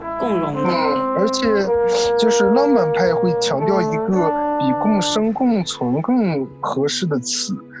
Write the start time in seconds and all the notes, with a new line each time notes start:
0.00 E4
0.53 C4
1.65 A#3
3.57 A3
4.13 D4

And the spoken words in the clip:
共融的。嗯，而且就是浪漫派会强调一个比共生共存更合适的词，